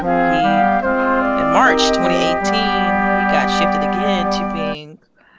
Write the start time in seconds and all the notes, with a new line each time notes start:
0.00 F3 C4 F5
0.06 G#4
0.41 G3 B3 G4
0.82 G#3 C4 F4 C5
1.21 D5
1.61 D#3 G4 D#5
1.98 F3
2.40 G3 B3 D5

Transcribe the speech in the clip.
he, in March 2018, he got shifted again to being